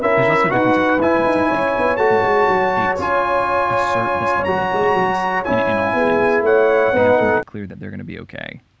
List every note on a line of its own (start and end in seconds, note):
0.00 0.51 C#4
0.00 0.49 E4
0.00 0.50 A#4
0.00 0.51 E5
0.49 0.99 D#4
0.49 0.98 F#4
0.49 1.48 B4
0.49 1.00 F#5
0.99 1.24 E4
0.99 1.98 E4
0.99 1.96 G#5
1.25 1.50 D#4
1.48 1.75 C#4
1.48 5.94 C#5
1.78 1.97 B3
1.96 2.22 A3
1.96 2.97 F#4
1.96 2.96 A5
2.23 2.47 G#3
2.48 2.97 F#3
2.98 4.46 C#4
2.98 4.46 F4
2.98 4.44 G#5
4.44 4.71 F#3
4.44 5.45 F#4
4.44 5.43 A#5
4.72 4.94 G#3
4.94 5.43 F#3
5.44 5.93 C#4
5.44 6.93 E4
5.44 6.43 G#5
5.93 6.41 B3
5.93 6.45 G#4
6.41 6.91 A3
6.41 6.93 C#5
6.41 7.43 F#5
6.92 7.42 B3
6.92 7.43 D#4
6.92 7.18 B4
7.18 7.43 A4